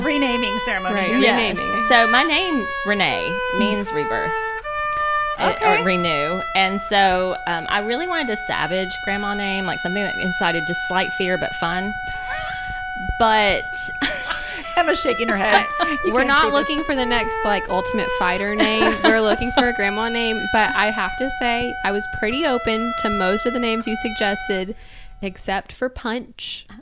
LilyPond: \new Staff \with { instrumentName = "oboe" } { \time 4/4 \tempo 4 = 78 b'4 cis''4 d''4 cis''4 | b'4 a'4 d''4 e''4~ | e''4 fis''2.~ | fis''1~ |
fis''2. e''4 | d''4 cis''4 a'4 b'4 | cis''4 fis''2.~ | fis''4 e''2 fis''4 | }